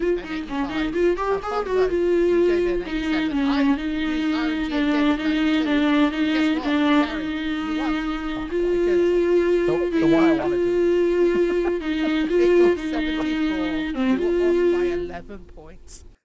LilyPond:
\new Staff \with { instrumentName = "viola" } { \time 4/4 \tempo 4 = 127 f'8 dis'8 cis'8 dis'8 f'8 g'8 gis'8 fis'8 | f'2 dis'4 cis'4 | dis'2 d'4 dis'4 | d'4 dis'4 d'4 dis'4~ |
dis'2 f'2~ | f'4 e'4 f'2~ | f'4 dis'4 f'4 dis'4~ | dis'4. c'8 f'2 | }